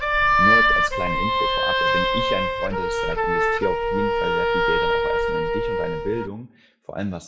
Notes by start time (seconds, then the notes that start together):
0.00 D5
0.90 C5
2.71 A#4
3.15 A4
3.61 A#4